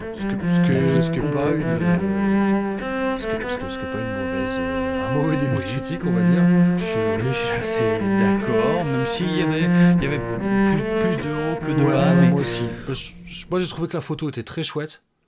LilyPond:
\new Staff \with { instrumentName = "cello" } { \time 4/4 \tempo 4 = 150 a8 g8 f4 e4 d4 | e8 f8 g2 c'4 | a8 b8 c'2.~ | c'2. f4~ |
f4 a4 ais4 a4 | g4 a4 ais4 dis4 | f4 ais,4 g4 a4 | ais4 dis4 f4 ais,4 | }